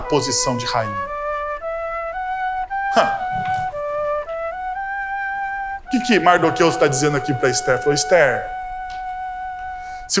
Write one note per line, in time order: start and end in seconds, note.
0.03 0.82 B4
0.82 1.06 C#5
1.06 1.59 D5
1.60 2.12 E5
2.12 2.65 F#5
2.69 3.17 G5
3.17 3.70 F#5
3.71 4.25 D5
4.26 4.51 E5
4.51 4.74 F#5
4.74 5.80 G5
5.86 10.10 F#5